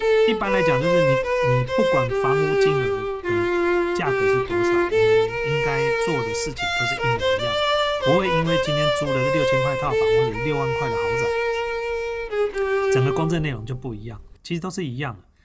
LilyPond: \new Staff \with { instrumentName = "violin" } { \time 4/4 \tempo 4 = 144 a'4 b'4 c''4 b'4 | c''4 g'2~ g'8. f'16~ | f'4.~ f'16 g'4 f'4 a'16~ | a'8. ais'2. f''16~ |
f''8. ais'8 c''8 d''4. c''8 b'16~ | b'16 c''8 d''4 c''2 a'16~ | a'8. ais'2.~ ais'16~ | ais'4. gis'8 g'2 | }